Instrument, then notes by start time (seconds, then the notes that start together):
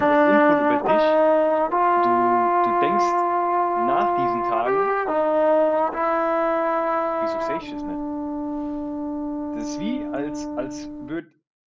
trombone
0.00 D4
0.86 D#4
1.70 F4
4.65 G4
5.07 D#4
5.93 E4
7.60 D4